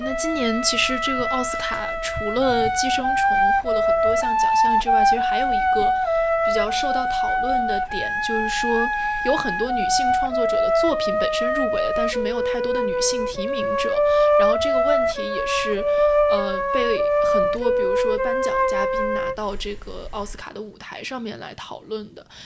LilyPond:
\new Staff \with { instrumentName = "flute" } { \time 4/4 \tempo 4 = 99 e''1 | fis''4 g''4 e''4 a''4 | g''8 fis''4. e''4 fis''4~ | fis''4 gis''2. |
fis''4 e''4 dis''2 | b'2 cis''4 d''4 | e''4 cis''4 d''4 cis''4 | d''4 b'4 c''2 | }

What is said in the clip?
那今年其实这个奥斯卡除了《寄生虫》获了很多项奖项之外，其实还有一个。比较受到讨论的点就是说，有很多女性创作者的作品本身入围了，但是没有太多的女性提名者。然后这个问题也是，呃，被很多比如说颁奖嘉宾拿到这个奥斯卡的舞台上面来讨论的。